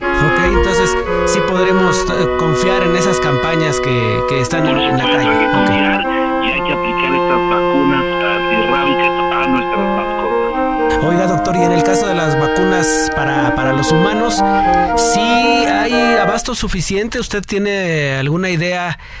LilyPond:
<<
  \new Staff \with { instrumentName = "flute" } { \time 4/4 \tempo 4 = 117 cis''1 | dis''1~ | dis''8. e''8 fis''8 g''2~ g''16~ | g''8. a''2. gis''16~ |
gis''1~ | gis''8 g''4 f''2 g''8~ | g''2.~ g''8 f''8 | g''4 f''2 dis''4 | }
  \new Staff \with { instrumentName = "oboe" } { \time 4/4 gis'4 ais'4 b'4 ais'4 | b'1~ | b'8. g'8 a'8 b'2 c''16~ | c''1~ |
c''1~ | c''2~ c''8 ais'4.~ | ais'2~ ais'8 c''4. | ais'8 gis'8 ais'4. gis'8 g'4 | }
  \new Staff \with { instrumentName = "clarinet" } { \time 4/4 f'4. fis'8 gis'4 fis'4~ | fis'1~ | fis'8. e'4 d'2 e'16~ | e'8. f'2.~ f'16~ |
f'1~ | f'8 dis'2 d'4 dis'8~ | dis'1~ | dis'2 d'4 ais4 | }
  \new Staff \with { instrumentName = "bassoon" } { \time 4/4 cis'8 c'8 ais4 f4 fis4 | b,2.~ b,8. b16~ | b8. c'4 b8 a8 g4 c'16~ | c'8. f2.~ f16~ |
f2. g8 gis8 | ais8 c'8 ais8 gis4 ais4 dis8~ | dis4. dis'8 d'8 c'8 ais8 gis8 | g8 f8 ais8 gis8 ais8 gis,8 dis4 | }
>>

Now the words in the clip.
Ok, entonces sí podremos eh, confiar en esas campañas que, que están Por en, en la calle. hay que confiar y hay que aplicar estas vacunas antirrábicas a nuestras mascotas. Oiga, doctor, y en el caso de las vacunas para, para los humanos, ¿sí hay abasto suficiente? ¿Usted tiene alguna idea